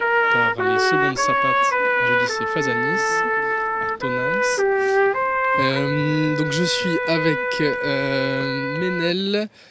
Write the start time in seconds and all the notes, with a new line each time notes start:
0.00 A#4
0.58 F#4
1.16 C#5
1.71 B4
2.28 A4
4.01 B4
4.57 G4
5.14 C5
5.74 B4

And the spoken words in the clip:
par les secondes sapates du lycée Fazanis à Tonins. Euh, donc je suis avec euh, Ménel,